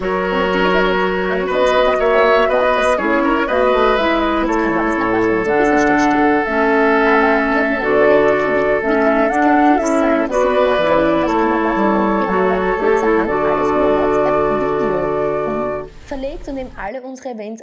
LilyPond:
<<
  \new Staff \with { instrumentName = "flute" } { \time 4/4 \tempo 4 = 121 cis''2. dis''4 | e''4 dis''4 cis''4 dis''4 | e''8 dis''8 cis''2 fis''4~ | fis''4 e''2~ e''8. d''16~ |
d''4.~ d''16 e''4 fis''4 e''16~ | e''8. d''2 cis''4~ cis''16~ | cis''2~ cis''8. d''4~ d''16~ | d''1 | }
  \new Staff \with { instrumentName = "oboe" } { \time 4/4 ais'2. b'4 | cis''4 b'4 gis'8 ais'8 b'4~ | b'4 a'2.~ | a'1~ |
a'1~ | a'8. b'2 a'4~ a'16~ | a'1~ | a'1 | }
  \new Staff \with { instrumentName = "clarinet" } { \time 4/4 fis'1~ | fis'2 e'4 fis'4 | e'2. d'4~ | d'4 cis'2~ cis'8. fis'16~ |
fis'4.~ fis'16 cis'4 d'4 e'16~ | e'8. fis'4 e'2~ e'16~ | e'8. fis'4 g'8 e'8 fis'4~ fis'16~ | fis'1 | }
  \new Staff \with { instrumentName = "bassoon" } { \time 4/4 fis2. b4 | ais4 b4 cis'4 b8 a8 | gis4 a4 a,4 d4~ | d4 a2~ a8. d16~ |
d4.~ d16 a4 d'4 cis'16~ | cis'8. b4 e4 a4 g16~ | g8. fis4 a4 d4~ d16~ | d1 | }
>>